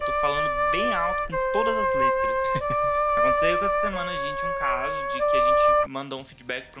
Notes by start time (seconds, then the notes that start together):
0.00 D5
1.31 C5
2.60 D5
3.91 C#5
5.19 D5